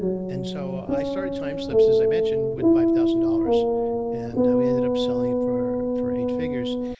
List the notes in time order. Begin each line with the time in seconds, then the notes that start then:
0.00 F#3
0.88 C#4
1.71 A3
2.61 E4
3.45 A#3
4.36 B3